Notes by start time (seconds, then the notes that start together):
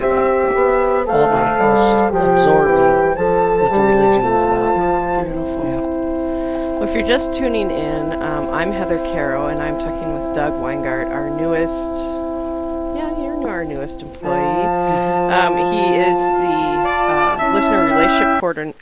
0.00 C4 G4 C5 E5
0.55 B3
1.05 A3 A4 F5
1.58 G3
2.10 F3 G4 G5
2.63 E3
3.15 F3 A4 A5
3.70 G3 G4
4.22 A3 F4
4.74 F3
5.25 C4 E4 G5
14.21 F3 F4 A5
16.32 F4
16.84 D5
17.37 C#4 E4 E5
17.89 G5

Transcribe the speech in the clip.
it, I don't think. All day. Wow. I was just absorbing what the religion was about. Beautiful. Yeah. Well, if you're just tuning in, um, I'm Heather Caro, and I'm talking with Doug Wiengardt, our newest. Yeah, you're our newest employee. Um, he is the uh, listener relationship coordin-